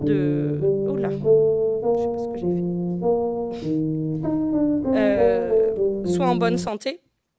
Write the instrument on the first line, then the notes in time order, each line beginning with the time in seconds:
tuba
0.00 D3
0.59 G3
1.23 A3
1.82 A#3
2.41 F3
3.01 A#3
3.61 D#3
4.23 D#4
4.52 D4
4.84 C4
5.17 A#3
5.47 A3
5.76 G3
6.04 F3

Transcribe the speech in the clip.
là, je sais pas ce que j'ai fait. Euh, soient en bonne santé.